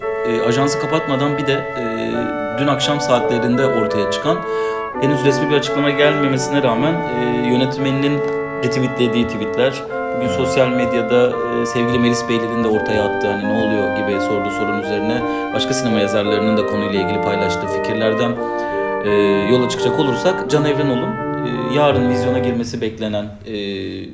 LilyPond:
<<
  \new Staff \with { instrumentName = "trumpet" } { \time 4/4 \tempo 4 = 85 e''2. fis''4~ | fis''4 e''8 d''8 cis''4 d''4 | e''4 fis''2 e''4~ | e''2 f''2 |
d''2 g''4 gis''8 g''8 | f''4 g''2 f''8 dis''8 | f''4 dis''4 d''4 c''4 | ais'4 a'2 g'4 | }
  \new Staff \with { instrumentName = "horn" } { \time 4/4 cis''2 e''4 d''4~ | d''8 cis''8 b'4 a'4 fis'4 | a'1~ | a'2 c''2 |
ais'2 g'4 c''4~ | c''8 ais'4. dis''8 d''8 c''8 ais'8 | a'4 ais'8 c''8 f'8 ais'8 g'4~ | g'2 fis'4 d'4 | }
  \new Staff \with { instrumentName = "trombone" } { \time 4/4 a'1 | d'4 e'2 d'4 | cis'4 d'2 cis'4~ | cis'2 c'2 |
f'2 d'4 dis'4 | f'4 dis'8 f'8 g'4 c'4 | d'4. c'8 d'4 dis'4 | d'4 dis'4 d'8 c'8 b4 | }
  \new Staff \with { instrumentName = "tuba" } { \time 4/4 a2 cis'4 d'8 cis'8 | b8 a8 gis4 a4 b4 | a8 g8 fis8 e8 d4 a4~ | a1 |
ais2 b4 c'4 | d'4 dis'8 d'8 c'8 ais8 a8 g8 | f4 g8 a8 ais8 g8 dis8 f8 | g4 c4 d4 g,4 | }
>>